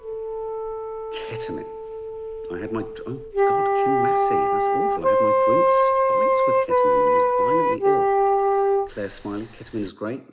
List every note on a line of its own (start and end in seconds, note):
0.00 3.32 A4
3.32 4.98 G4
5.03 6.67 C5
6.67 7.78 B4
7.78 8.89 G4